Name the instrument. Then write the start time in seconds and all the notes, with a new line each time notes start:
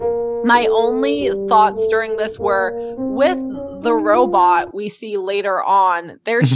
tuba
0.00 A#3
0.60 A3
1.19 G3
1.74 A3
2.39 A#3
2.96 C4
3.53 C#4
3.83 D#4
4.12 F4